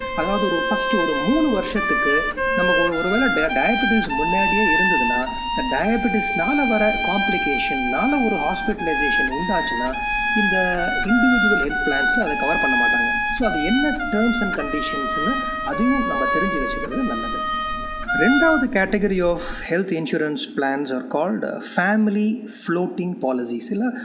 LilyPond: \new Staff \with { instrumentName = "oboe" } { \time 4/4 \tempo 4 = 103 c''2. d''4 | c''4 f''4 g''4 a''4~ | a''4 ais''4 g''2~ | g''2. gis''4 |
ais''4 gis''4. fis''8 f''4 | fis''4 gis''2 fis''4 | f''4 dis''2 cis''4~ | cis''4 dis''2 f''4 | }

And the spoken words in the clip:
அதாவது ஒரு ஃபஸ்ட்டு ஒரு மூணு வருஷத்துக்கு நமக்கு ஒரு ஒருவேளை டயபெட்டிஸ் முன்னாடியே இருந்ததுன்னா இந்த டயபெட்டிஸ்னால வர காம்ப்ளிகேஷன்னால ஒரு ஹாஸ்பிட்டலைசேஷன் உண்டாச்சுன்னா இந்த இண்டிவிஜுவல் ஹெல்த் பிளான்ஸில் அதை கவர் பண்ண மாட்டாங்க. ஸோ அது என்ன டேர்ம்ஸ் அண்ட் கண்டிஷன்ஸ்னு அதையும் நம்ம தெரிஞ்சு வச்சுக்கிறது நல்லது. ரெண்டாவது category of health insurance plans are called family floating policies இல்லை